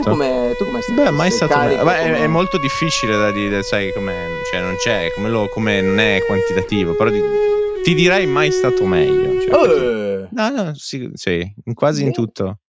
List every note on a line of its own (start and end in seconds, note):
0.00 2.14 B4
2.16 3.50 C#5
3.51 5.61 B4
5.61 6.68 A#4
6.71 7.75 G#4
7.75 9.90 F#4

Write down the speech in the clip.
Tu come, tu come stai? Beh, mai Sei stato me- carico Beh, è- è, molto difficile da dire, sai come cioè non c'è, come, lo- come non è quantitativo, però di- ti direi mai stato meglio. Cioè, perché- Eh, No, no, sì, sì, quasi in tutto.